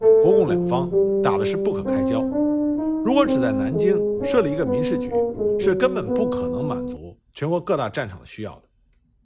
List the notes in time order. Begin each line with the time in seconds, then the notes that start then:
0.01 A3
0.47 F3
0.91 G3
1.85 C4
2.31 D4
2.77 D#4
3.26 C4
3.73 G#3
4.20 C#4
4.66 B3
5.10 A#3
5.38 G#3
5.60 F#3
6.07 B3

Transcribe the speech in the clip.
国共两方打的是不可开交。如果只在南京设立一个民事局，是根本不可能满足全国各大战场的需要的。